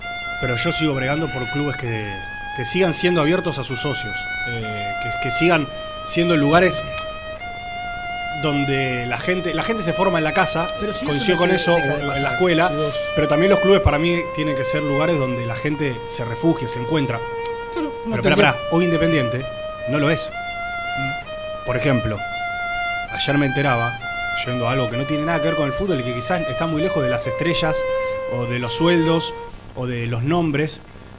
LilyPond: \new Staff \with { instrumentName = "violin" } { \time 4/4 \tempo 4 = 65 f''4 fis''4 gis''2 | fis''4 f''4 dis''2 | f''2 dis''2 | g''4 f''8 dis''8 d''4 c''4~ |
c''4 ais'2. | d''4 dis''4 f''4 dis''4 | f''4 g''4 f''8 dis''8 d''4 | dis''4 d''8 c''4. ais'4 | }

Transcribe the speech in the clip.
pero yo sigo bregando por clubes que, que sigan siendo abiertos a sus socios, eh, que, que sigan siendo lugares donde la gente la gente se forma en la casa, Pero si coincido con eso, en la escuela, si vos- pero también los clubes para mí tienen que ser lugares donde la gente se refugie, se encuentra. Claro, no Pero espera, espera, hoy Independiente no lo es. Por ejemplo, ayer me enteraba, yendo a algo que no tiene nada que ver con el fútbol y que quizás está muy lejos de las estrellas o de los sueldos o de los nombres.